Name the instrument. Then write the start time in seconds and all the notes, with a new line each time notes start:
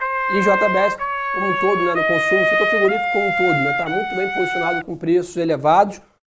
trumpet
0.00 C5
0.98 C#5
1.94 D#5
2.88 F5
3.86 F#5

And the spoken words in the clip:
E JBS como um todo, né, no consumo, setor frigorífico como um todo, está né, tá muito bem posicionado com preços elevados.